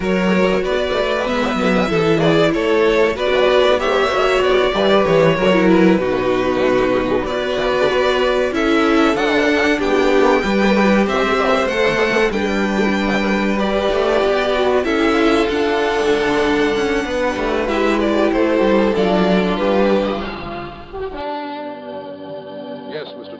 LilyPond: <<
  \new Staff \with { instrumentName = "violin" } { \time 4/4 \tempo 4 = 95 cis''4 d''4 e''4. d''8 | cis''4 d''4 e''4 d''4 | cis''4 b'2~ b'8 d''8~ | d''4. e''4 fis''4 g''8~ |
g''4. e''4 fis''4 g''8~ | g''4. d''2 e''8~ | e''8 fis''2.~ fis''8 | e''8 d''8 c''4 d''4 b'4 | }
  \new Staff \with { instrumentName = "violin" } { \time 4/4 ais'4 b'2 a'8 gis'8 | a'4 b'4 cis''4. b'8~ | b'8 ais'4 fis'2 b'8~ | b'4. a'2 g'8~ |
g'8 b'4 c''2 b'8~ | b'2.~ b'8 a'8~ | a'2. b'4~ | b'4 a'2 g'4 | }
  \new Staff \with { instrumentName = "viola" } { \time 4/4 fis'2 b4 e'4~ | e'4 fis'4 g'8 fis'4 g'8~ | g'8 fis'16 e'8. dis'2 fis'8~ | fis'4. e'4 d'4.~ |
d'8 g'2 a'4 d'8~ | d'4. g'4. fis'8 e'8~ | e'8 d'2.~ d'8 | e'2 d'2 | }
  \new Staff \with { instrumentName = "cello" } { \time 4/4 fis4 b8 a8 gis8 fis8 e4 | a4 b4. ais8 b8 g8 | e8 fis4 b,2 b8~ | b4. cis'4 d'4 b8~ |
b8 g4 c'4 a4 g8~ | g2 a8 b4 cis'8~ | cis'8 d'2 cis'8 b8 a8 | gis4 a8 g8 fis4 g4 | }
>>